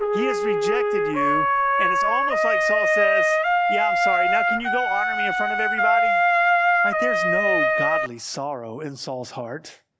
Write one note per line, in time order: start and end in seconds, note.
0.00 1.14 G#4
1.14 2.29 C#5
2.29 3.43 D#5
3.43 4.58 F5
4.64 5.76 F#5
5.76 6.92 F5
6.92 8.06 D#5